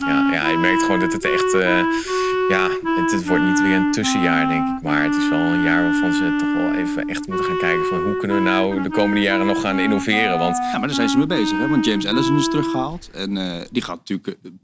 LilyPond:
\new Staff \with { instrumentName = "clarinet" } { \time 4/4 \tempo 4 = 149 cis'4 e'2 fis'4 | e'4 fis'2 e'4 | d'2 c'2 | d'1~ |
d'2 fis'2~ | fis'8 e'4 dis'16 cis'16 dis'4 e'4 | cis'4 b2 cis'4 | dis'2 e'2 | }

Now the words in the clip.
Ja, ja, je merkt gewoon dat het echt... Uh, ja, het, het, wordt niet weer een tussenjaar, denk ik. Maar het is wel een jaar waarvan ze toch wel even echt moeten gaan kijken... van hoe kunnen we nou de komende jaren nog gaan innoveren. Want... Ja, maar daar zijn ze mee bezig. Hè? Want James Allison is teruggehaald. En uh, die, gaat natuurlijk,